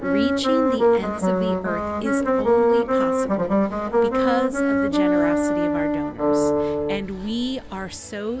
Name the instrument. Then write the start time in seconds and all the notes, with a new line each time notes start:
bassoon
0.00 C#4
0.42 C4
0.78 A#3
1.01 G#3
1.20 F#3
1.64 G#3
2.03 C#4
2.24 C4
2.44 A#3
2.87 C4
3.28 G3
3.37 F3
3.48 G3
3.69 G#3
3.91 A#3
4.10 C4
4.52 C#4
4.91 D4
6.17 D3